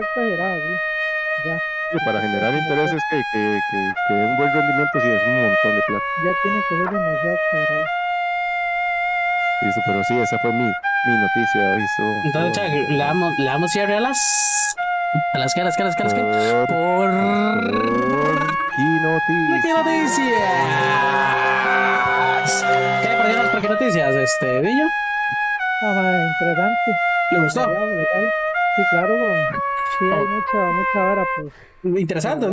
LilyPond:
\new Staff \with { instrumentName = "trumpet" } { \time 4/4 \tempo 4 = 61 dis''2 g''4 gis''4 | f''4 dis''4 cis''4 dis''4 | f''2. g''4 | gis''2. f''4~ |
f''2 cis''4 gis''4 | ais''4 gis''4 fis''4 f''4 | dis''4 gis''4 fis''4 f''4 | dis''4 f''8 dis''8 cis''4 c''4 | }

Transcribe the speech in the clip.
exagerada, sí. Ya, Sí, para Sí, generar sí, intereses que, que, que, que un buen rendimiento, sí, es un montón de plata. ya tiene que ser demasiado exagerado. Sí, eso, pero sí, esa fue mi, mi noticia. hoy estuvo- entonces, estuvo le damos, le damos cierre a las, a las que, a las que, a las que, a las que. Por, Por. por ¿Qué noticia? ¿Qué noticias? ¿Qué le parecieron las noticias, este, Dillo? Ah, ma, interesante. ¿Le gustó? legal. Sí, claro, weón. Sí, hay Oh. mucha, mucha vara por. Interesante, la